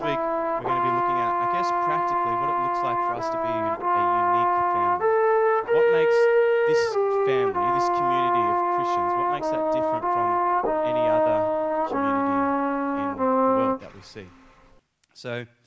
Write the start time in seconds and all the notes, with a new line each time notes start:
0.00 E4
0.67 F4
3.17 E4
3.80 F4
5.00 A4
5.67 A#4
6.91 G4
7.54 F4
9.39 D#4
10.01 F4
10.65 D#4
11.92 C#4
13.16 C4